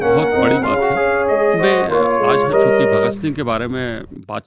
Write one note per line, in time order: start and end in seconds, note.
0.00 0.32 A#3
0.00 0.31 C#4
0.00 0.62 A#4
0.00 0.63 F#5
0.31 0.66 C4
0.31 0.62 D#4
0.63 1.30 C#4
0.63 0.79 F4
0.63 0.95 G#4
0.63 1.25 F5
0.81 0.95 F#4
0.95 1.58 G#4
0.95 1.58 C#5
1.27 1.88 G#3
1.27 1.90 D#5
1.58 1.89 F#4
1.58 1.89 C5
1.88 2.18 A#3
1.88 2.50 F4
1.88 3.16 C#5
1.88 2.52 C#5
2.18 2.49 G#3
2.50 3.15 G3
2.50 3.13 A#4
2.50 3.14 D#5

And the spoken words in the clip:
बहुत बड़ी बात है। मैं आज है चूँकि भगत सिंह के बारे में बात